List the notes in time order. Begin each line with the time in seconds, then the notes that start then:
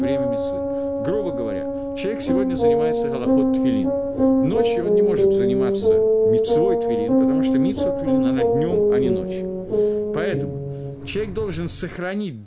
0.00 C#4
2.27 C4
2.58 A#3
3.24 C4
3.84 C#4
4.17 C4
4.53 A#3
4.83 G#3
5.16 G3
5.82 A3
6.47 A#3
7.08 C4
7.77 C#4
8.05 C4
8.37 A#3
8.69 G#3
9.03 F#3
9.69 G#3
10.32 C#3